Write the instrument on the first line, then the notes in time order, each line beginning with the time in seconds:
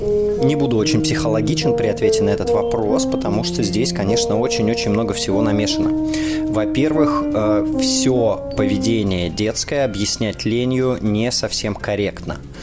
tuba
0.00 G#3
0.38 A#3
0.80 D#3
1.61 A#3
1.99 A3
2.44 A#3
2.87 C4
3.24 F3
4.06 A#3
5.30 D4
5.68 D#4
6.94 D4
7.36 D#4
7.73 C4
8.15 C#4
8.56 C4